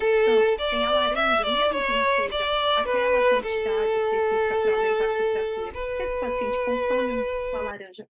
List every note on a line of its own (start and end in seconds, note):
0.00 0.57 A4
0.58 1.15 D5
1.15 1.43 E5
1.43 1.71 D5
1.71 2.29 C#5
2.31 2.85 D5
2.85 3.42 B4
3.42 5.71 A4
5.74 7.71 B4